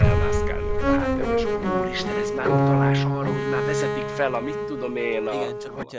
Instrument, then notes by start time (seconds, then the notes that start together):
double bass
0.01 G#3
0.80 C#4
0.99 C4
1.24 A#3
1.44 G#3
1.63 F#3
2.04 G#3
2.47 C#3
3.25 G#3